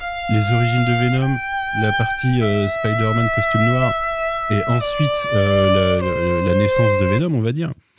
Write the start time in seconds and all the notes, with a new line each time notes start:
0.00 F5
1.20 G5
2.40 E5
4.80 D5
6.00 C5